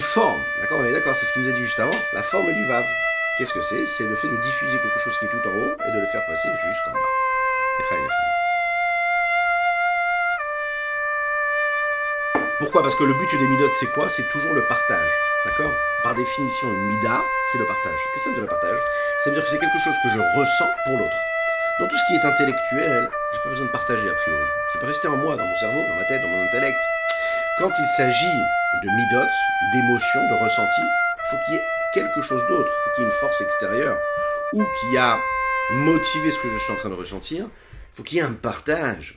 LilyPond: \new Staff \with { instrumentName = "trumpet" } { \time 4/4 \tempo 4 = 52 d''2 e''4 d''4~ | d''4 e''4 c''4 f''4~ | f''4 d''2 c''4 | d''2 c''2 |
d''4 g''8 f''8 e''4 f''8 e''8 | d''2 e''2 | f''4 g''4 f''4 e''4 | d''2 c''2 | }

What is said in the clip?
forme, d'accord On est d'accord, c'est ce qu'il nous a dit juste avant, la forme du Vav. Qu'est-ce que c'est? C'est le fait de diffuser quelque chose qui est tout en haut et de le faire passer jusqu'en bas. Pourquoi? Parce que le but des midot, c'est quoi? C'est toujours le partage. D'accord? Par définition, une mida, c'est le partage. Qu'est-ce que ça veut dire le partage? Ça veut dire que c'est quelque chose que je ressens pour l'autre. Dans tout ce qui est intellectuel, j'ai pas besoin de partager a priori. Ça peut rester en moi, dans mon cerveau, dans ma tête, dans mon intellect. Quand il s'agit de midot, d'émotions, de ressenti, il faut qu'il y ait quelque chose d'autre. Il faut qu'il y ait une force extérieure ou qui a motivé ce que je suis en train de ressentir. Il faut qu'il y ait un partage.